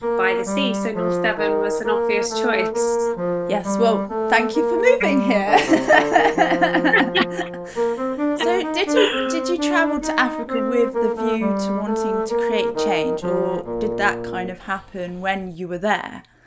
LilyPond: \new Staff \with { instrumentName = "bassoon" } { \time 4/4 \tempo 4 = 132 ais4 g4 f4 dis4 | ais4 a4 ais4 f4 | g4 a4 ais4 g4 | d8 c8 d8 dis8 f2~ |
f4 ais8 c'8 d'8 ais8 dis'8 d'8 | c'4 d'4 dis'4 c'4 | ais8 a8 g4 a4 ais4 | dis4 f4 ais,2 | }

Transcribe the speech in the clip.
by the sea. So North Devon was an obvious choice. Yes, well, thank you for moving here. so did you did you travel to Africa with the view to wanting to create change or did that kind of happen when you were there?